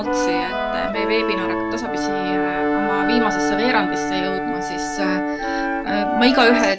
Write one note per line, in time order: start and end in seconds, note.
0.00 0.47 B3
0.00 0.45 D4
0.00 0.93 B4
0.00 0.47 F#5
0.46 0.91 G#3
0.46 0.90 B3
0.46 0.94 E5
0.91 1.36 A3
0.91 1.82 E4
0.91 6.30 A4
0.91 1.80 C#5
1.36 1.81 A2
1.80 4.94 D3
1.80 5.39 D4
1.80 5.37 F#5
4.94 5.39 D4
5.37 5.85 C#4
5.37 5.84 E4
5.37 5.82 G5
5.84 6.73 D4
5.84 6.28 F#5
6.28 6.73 G4
6.28 6.73 E5